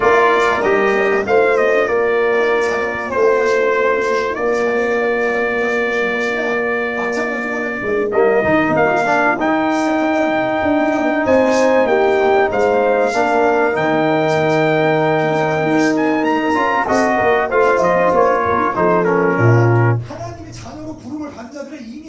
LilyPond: <<
  \new Staff \with { instrumentName = "trumpet" } { \time 4/4 \tempo 4 = 96 d''4 dis''4 f''8 dis''8 d''4~ | d''4 c''2 d''4~ | d''1~ | d''4 dis''4 f''4 g''4~ |
g''2 gis''4 g''4 | f''2 g''2~ | g''4. gis''8 ais''4 dis''4 | f''8 dis''8 cis''4 c''8 ais'4. | }
  \new Staff \with { instrumentName = "horn" } { \time 4/4 ais'2 c''4 ais'4~ | ais'4 c''2 ais'4~ | ais'1~ | ais'1~ |
ais'2 c''4 g'4 | c''4 ais'2.~ | ais'2. a'8 ais'8 | c''4. ais'8 a'4 f'4 | }
  \new Staff \with { instrumentName = "trombone" } { \time 4/4 f'4 g'4 f'2~ | f'1~ | f'1~ | f'4 ais8 dis'4 d'8 dis'4~ |
dis'1~ | dis'4 d'4 dis'2~ | dis'2~ dis'8 f'8 fis'4 | f'2 dis'8 cis'4. | }
  \new Staff \with { instrumentName = "tuba" } { \time 4/4 ais4 g4 a4 ais4~ | ais4 a2 ais4~ | ais1~ | ais8 gis8 g8 dis8 ais4 dis'4~ |
dis'4 d'4 c'4 ais4 | gis4 ais4 dis2~ | dis4 dis'4. cis'8 c'8 ais8 | a8 f8 ais4 f4 ais,4 | }
>>